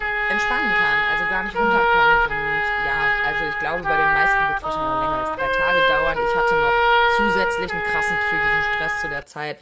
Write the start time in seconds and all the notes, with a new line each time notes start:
0.00 G#4
1.55 A#4
2.29 G#4
3.83 G4
4.62 D#4
5.37 C5
6.14 A#4
7.67 G#4